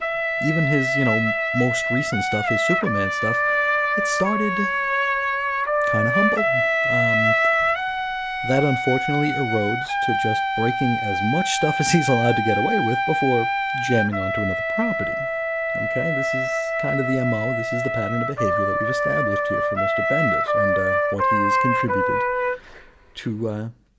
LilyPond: \new Staff \with { instrumentName = "trumpet" } { \time 4/4 \tempo 4 = 85 e''2. fis''8 e''8 | d''2 cis''2 | d''4 e''2 fis''4~ | fis''2 g''2~ |
g''1 | e''1~ | e''2 d''2 | e''4 d''4 c''4 b'4 | }